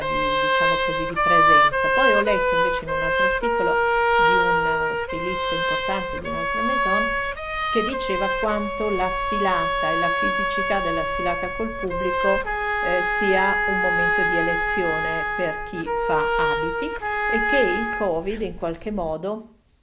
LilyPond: \new Staff \with { instrumentName = "oboe" } { \time 4/4 \tempo 4 = 106 c''2 d''4 c''4 | b'4 c''4 ais'2~ | ais'4 c''2 cis''4~ | cis''4 dis''4 c''4 cis''4~ |
cis''1~ | cis''4 c''4 gis'2~ | gis'1 | ais'2 gis'2 | }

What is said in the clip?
di, diciamo così, di presenza. Poi ho letto invece in un altro articolo di un stilista importante di un'altra maison che diceva quanto la sfilata e la fisicità della sfilata col pubblico eh, sia un momento di elezione per chi fa abiti e che il Covid in qualche modo